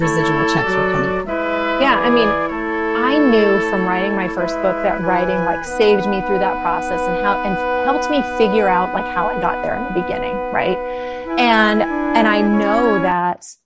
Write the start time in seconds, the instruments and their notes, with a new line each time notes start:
0.00 bassoon A3, clarinet E4, oboe A4, flute C#5
0.62 bassoon F#3, clarinet F#4, flute D5
1.25 bassoon G#3, clarinet E4, oboe B4, flute E5
1.86 bassoon E3, oboe G#4, flute D5
2.47 bassoon A3, oboe A4, flute C#5
4.37 bassoon G#3, oboe B4, flute E5
4.99 bassoon E3, flute G#5
5.63 bassoon B3, clarinet D#4, flute F#5
11.24 bassoon E4, clarinet E4, flute G#5
11.88 bassoon D4
12.50 bassoon C#4, oboe C#5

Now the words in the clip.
residual checks were coming in. Yeah, I mean, I knew from writing my first book that writing like saved me through that process and how and helped me figure out like how I got there in the beginning, right? And and I know that